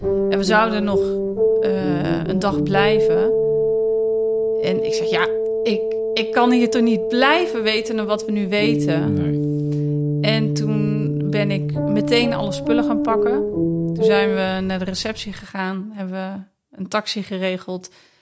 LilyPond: \new Staff \with { instrumentName = "tuba" } { \time 4/4 \tempo 4 = 133 g4 fis4 g4 a4 | d8 e8 fis8 d8 a2~ | a1~ | a1~ |
a2. d4~ | d1~ | d2 d'4 cis'4 | d'4 gis4 e4 a4 | }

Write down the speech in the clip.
En we zouden nog eh, een dag blijven. En ik zeg, ja, ik, ik kan hier toch niet blijven weten naar wat we nu weten. Nee. En toen ben ik meteen alle spullen gaan pakken. Toen zijn we naar de receptie gegaan, hebben we een taxi geregeld.